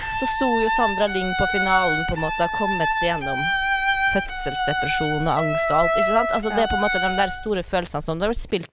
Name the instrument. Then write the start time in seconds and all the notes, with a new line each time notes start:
violin
0.00 A5
1.06 F#5
2.15 A5
3.20 G5
4.28 F#5
5.35 E5
6.42 F#5